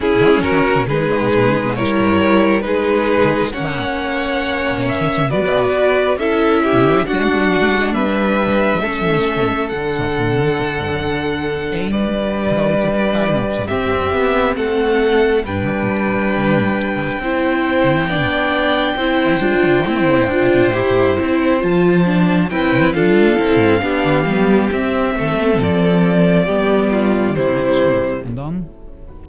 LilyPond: <<
  \new Staff \with { instrumentName = "violin" } { \time 4/4 \tempo 4 = 68 gis'8 ais'8 b'4 cis''4 b'4 | fis''4. e''8 d''4 e''4 | fis''4 e''2 fis''4~ | fis''4. d''2 e''8~ |
e''8 fis''4 g''2~ g''8~ | g''1~ | g''8 a''4 g''8 f''2 | e''4 d''2 c''4 | }
  \new Staff \with { instrumentName = "violin" } { \time 4/4 e'8 fis'8 gis'4 ais'4 gis'4 | cis''2 b'4 a'8 g'8 | fis'4 b'4 a'2~ | a'4. b'2 g'8~ |
g'8 a'4 b'2 c''8~ | c''8 d''4 c''2~ c''8~ | c''4. b'8 a'4 g'4~ | g'8 a'4. g'8 f'8 e'4 | }
  \new Staff \with { instrumentName = "viola" } { \time 4/4 cis'4 dis'4 e'4 dis'4 | cis'2 fis'4 e'4 | d'2 cis'4 d'4~ | d'2.~ d'8 c'8~ |
c'4. d'2 e'8~ | e'8 d'4 e'8 f'8 e'8 f'8 g'8 | e'8 f'8 d'8 e'8 f'8 e'8 d'8 b8 | c'2 b4 g4 | }
  \new Staff \with { instrumentName = "cello" } { \time 4/4 cis'4 gis4 g4 gis4 | ais2 b4 cis'4 | d'4 g4 a4 d4~ | d4. g2 c'8 |
b8 a4 g2 c'8~ | c'8 b4 c'8 d'8 c'8 d'8 e'8 | c'8 f4 c'8 d'8 c'8 b8 g8 | c'8 a8 f4 g4 c4 | }
>>